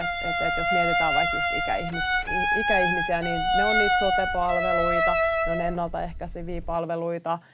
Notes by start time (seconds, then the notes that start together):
0.00 F5
1.92 F#5
2.26 G#5
3.21 F#5
4.47 E5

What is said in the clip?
Et, et, et jos mietitään vaikka just ikäihmis, ikäihmisiä, niin ne on niitä sote-palveluita, ne on ennaltaehkäiseviä palveluita,